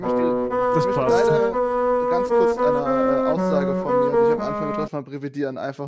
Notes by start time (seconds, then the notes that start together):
0.02 B2
0.49 B3
1.05 A#3
1.51 B3
2.28 A#3
2.56 B3
2.84 C4
3.35 F#3
3.85 B3
4.11 A#3
4.36 G#3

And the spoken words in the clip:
möchte, ich möchte leider ganz kurz einer äh, Aussage von mir, die ich am Anfang getroffen habe, revidieren, einfach